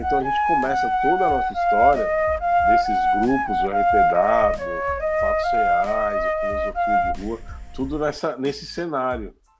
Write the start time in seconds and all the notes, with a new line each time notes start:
0.00 F#5
0.23 G#5
0.65 F#5
1.53 F5
1.95 D#5
2.39 F5
2.82 F#5
3.26 G#5
3.46 F#5
3.71 F5
4.13 D#5
4.58 C#5
5.00 D#5
5.43 F5
5.86 D#5
6.74 F5